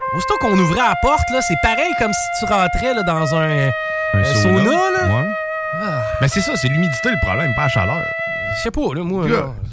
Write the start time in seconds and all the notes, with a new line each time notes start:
0.00 C5
0.78 F5
3.15 D#5
6.30 E5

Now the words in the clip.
aussitôt qu'on ouvrait la porte, là, c'est pareil comme si tu rentrais là, dans un, Un un sauna. là. Ouais. Ah. Mais c'est ça, c'est l'humidité le problème, pas la chaleur. Je sais pas, là, moi, Là.